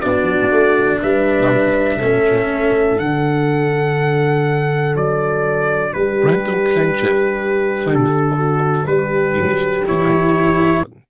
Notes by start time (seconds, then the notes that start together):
0.00 B3 D4 F#4 D5
0.51 A3
1.02 G3 B4 E5
1.97 A3 C#4 A4
2.94 D3 D4 F#5
4.95 F#3 D5
5.93 G3 G4 B4
7.89 D3 A4
8.36 F#4
8.86 G3 G4 B4
9.38 F#3
9.86 E3 E4 C#5